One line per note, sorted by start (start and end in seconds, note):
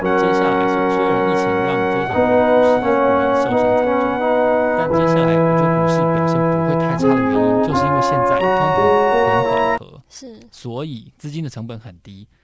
0.00 2.10 F#3
0.00 2.09 C#4
0.00 2.10 A#4
0.00 4.91 F#5
2.13 2.83 B3
2.13 2.81 D#4
2.13 2.81 B4
2.81 3.48 A#3
2.81 3.51 C#4
2.81 3.50 C#5
3.48 4.88 B3
3.48 3.85 D#4
3.48 6.99 B4
3.85 4.19 C#4
4.19 4.89 D#4
4.90 6.98 E3
4.90 7.01 E4
4.90 8.39 G#5
6.98 7.68 C4
6.98 7.69 G#4
6.98 7.34 G#4
7.34 7.69 D#4
7.71 8.39 C#4
7.71 8.41 F4
7.71 9.78 C#5
8.39 8.74 F#3
8.39 9.44 F#4
8.39 9.78 A#5
8.76 9.10 G#3
9.11 9.78 A#3
9.44 9.78 E4